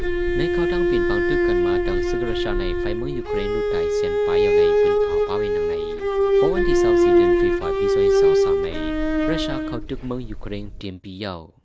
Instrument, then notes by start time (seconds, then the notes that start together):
viola
0.00 F4
3.25 G#4
6.00 G4
6.53 F4
7.61 G4
8.72 D#4